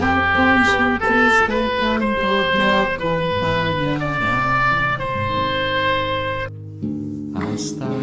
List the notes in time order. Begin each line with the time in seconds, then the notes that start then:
0.01 G4
1.00 A4
1.50 B4
2.00 C5
2.99 B4
4.00 D5
4.99 C5